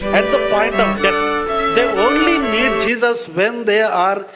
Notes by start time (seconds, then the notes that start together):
0.00 G3 G4 B4 D5
0.26 A3
0.49 B3
0.71 G3 C#5 E5
0.95 D4 A4 D5 F#5
1.48 C#4 E5
1.95 D4 D5 F#5
2.40 A3 C#5 E5
2.68 G4